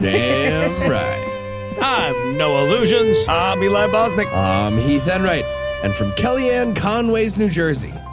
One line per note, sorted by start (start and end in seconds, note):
0.03 0.48 D5
0.48 1.87 C5
1.87 2.33 B4
2.33 2.79 C5
2.79 3.26 A4
3.26 4.18 B4
4.18 4.65 C#5
4.67 6.76 D5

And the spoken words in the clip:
Damn right. I'm Noah Lugeons. I'm Eli Bosnick. I'm Heath Enright, and from Kellyanne Conway's New Jersey,